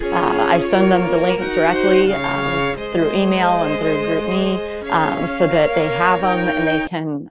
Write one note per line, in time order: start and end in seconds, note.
0.00 0.72 C#4
0.00 1.37 F4
0.00 0.69 G#4
0.00 1.39 C#5
0.69 1.40 A#3
0.69 1.71 A#4
1.37 2.05 D#4
1.37 2.06 F#4
1.37 2.07 F#5
1.71 2.05 C5
2.05 2.74 C#3
2.05 5.47 G#4
2.05 2.76 F5
2.12 2.76 C#5
2.75 4.81 G#3
2.75 4.83 C5
2.75 4.84 D#5
4.81 5.50 C#4
4.81 6.87 C#5
4.81 6.22 F5
5.47 6.19 A#3
5.47 6.85 A#4
6.19 6.87 D#4
6.19 6.87 G5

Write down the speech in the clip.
Uh, I send them the link directly. Um, through email and through GroupMe um, so that they have them and they can